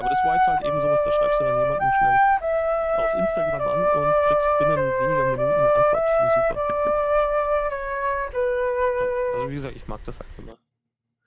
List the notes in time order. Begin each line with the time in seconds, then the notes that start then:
0.00 F#5
0.61 D5
1.79 G5
2.40 E5
3.59 D5
4.76 C5
5.37 D5
5.93 E5
6.55 D5
7.69 C#5
8.33 B4